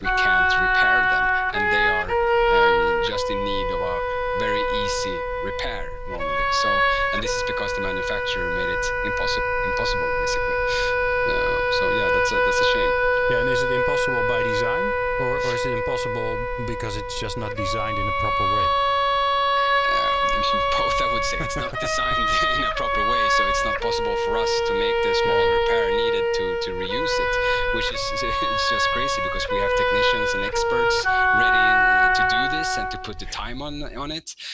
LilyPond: \new Staff \with { instrumentName = "oboe" } { \time 4/4 \tempo 4 = 58 fis'4. gis'8 ais'4 b'4~ | b'2 cis''4 b'4~ | b'1~ | b'1~ |
b'4 cis''2.~ | cis''4 dis''4 cis''4 ais'4~ | ais'2 b'4 cis''4~ | cis''8 b'4 ais'8 fis'2 | }